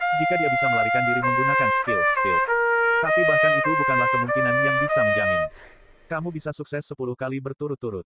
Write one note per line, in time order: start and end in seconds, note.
0.00 1.22 F5
1.22 1.83 C5
1.86 2.16 D5
2.16 2.46 C5
2.48 3.04 A#4
3.04 3.64 D#5
3.64 4.25 C5
4.27 4.88 D5
4.88 5.50 D#5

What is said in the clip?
jika dia bisa melarikan diri menggunakan skill, stealth. Tapi bahkan itu bukanlah kemungkinan yang bisa menjamin. Kamu bisa sukses 10 kali berturut-turut.